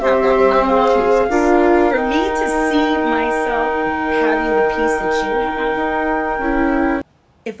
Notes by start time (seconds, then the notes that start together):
0.00 C4 G4 C5 E5
0.66 G#4 F5
1.29 D4 F4 A#4
1.94 D#4 G5
3.85 D#3
5.75 D#4
6.38 C#4 E4